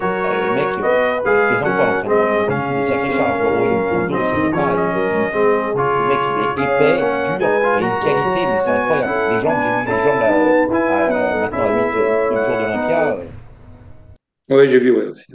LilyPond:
<<
  \new Staff \with { instrumentName = "trumpet" } { \time 4/4 \tempo 4 = 146 cis''2 dis''4 f''4 | fis''4 dis''4 f''2~ | f''2 dis''4 cis''8 dis''8~ | dis''2 cis''2 |
f''4 fis''4 gis''4 ais''4~ | ais''4 gis''4 fis''4 gis''4 | a''2 gis''4 fis''4 | e''2 fis''2 | }
  \new Staff \with { instrumentName = "horn" } { \time 4/4 ais'2 b'2 | ais'4 gis'2. | ais'2 dis'4 gis'4 | ais'4 gis'2. |
cis''2 b'4 ais'8 b'8 | cis''4. b'8 a'4 b'4 | a'4 b'2~ b'8 a'8 | gis'4 cis''2 b'8 a'8 | }
  \new Staff \with { instrumentName = "trombone" } { \time 4/4 fis'2. gis'4 | cis'4 c'4 cis'2~ | cis'2 c'4 cis'4~ | cis'4 c'4 f'2 |
gis'4 cis'4 dis'8 f'8 fis'4~ | fis'2 e'4 d'4 | e'4 b4 e'4 dis'4 | e'2. dis'4 | }
  \new Staff \with { instrumentName = "tuba" } { \time 4/4 fis2 b4 gis4 | fis4 gis4 cis4 cis'8 c'8 | ais8 gis8 fis8 f8 fis8 dis8 f4 | fis4 gis4 cis2 |
cis'8 c'8 ais4 gis4 fis8 gis8 | fis4 b4 cis'4 b4 | cis'4 dis'4 e'4 b4 | cis'8 b8 a2 b4 | }
>>